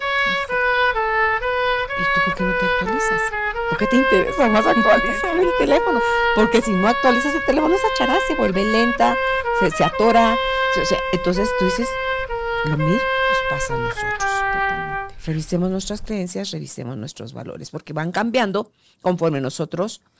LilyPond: \new Staff \with { instrumentName = "oboe" } { \time 4/4 \tempo 4 = 127 cis''4 b'4 a'4 b'4 | cis''4 b'4 a'4 gis'8 ais'8 | c''4 cis''2~ cis''8 b'8 | ais'2 cis''2 |
c''2 cis''4 c''4 | ais'8 dis''8 c''2. | b'4 c''4 ais'4 c''4~ | c''4 ais'8 gis'8 g'2 | }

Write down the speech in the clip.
Exacto. ¿Y tú por qué no te actualizas? ¿Por qué te interesa más actualizar el teléfono? Porque si no actualizas el teléfono, esa chará se vuelve lenta, se, atora. entonces tú dices, lo mismo nos pasa a nosotros. Totalmente. Revisemos nuestras creencias, revisemos nuestros valores, porque van cambiando conforme nosotros